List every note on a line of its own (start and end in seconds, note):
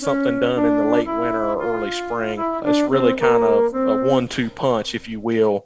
0.00 0.53 C#4
0.55 1.05 D4
1.05 1.57 E4
1.58 2.36 F4
2.36 2.62 E4
2.63 2.90 D4
2.90 3.16 C4
3.20 3.71 A#3
3.71 4.24 C4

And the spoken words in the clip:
something done in the late winter or early spring. It's really kind of a one two punch, if you will,